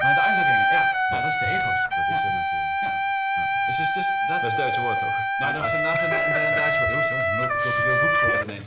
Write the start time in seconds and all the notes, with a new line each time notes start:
0.00 G5
0.93 F#5
1.90 G5
5.61 E5
7.49 D5